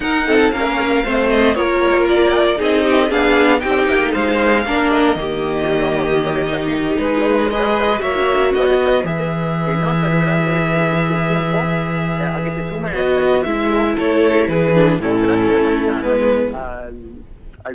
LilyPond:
<<
  \new Staff \with { instrumentName = "violin" } { \time 4/4 \tempo 4 = 116 fis''4 f''4. dis''8 cis''4 | d''4 dis''4 f''4 g''4 | f''4. dis''2~ dis''8~ | dis''4. b'4 dis''4 e''8~ |
e''8 dis''4 e''2~ e''8~ | e''1~ | e''4 dis''4 e''4 cis''4 | b'4 a'2 b'4 | }
  \new Staff \with { instrumentName = "violin" } { \time 4/4 ais'8 a'8 ais'4 c''4 ais'4~ | ais'4 gis'8 g'8 gis'4 g'4 | c''4 ais'4 g'2~ | g'4. gis'4 b'4 cis''8~ |
cis''8 b'2.~ b'8~ | b'1~ | b'2. a'4 | gis'4 e'2. | }
  \new Staff \with { instrumentName = "viola" } { \time 4/4 dis'8 c'8 cis'4 c'4 f'4~ | f'4 dis'4 d'4 dis'4~ | dis'4 d'4 ais2~ | ais8 dis'2 gis'4 fis'8~ |
fis'4. gis'2~ gis'8~ | gis'1~ | gis'4 fis'4 e'2~ | e'8 d'8 cis'2 b4 | }
  \new Staff \with { instrumentName = "cello" } { \time 4/4 dis'4 ais4 a4 ais4~ | ais4 c'4 b4 c'8 ais8 | gis4 ais4 dis2~ | dis4. gis2 ais8~ |
ais8 b4 e2~ e8~ | e1~ | e4 b4 gis4 a4 | e4 a,4 a4 gis4 | }
>>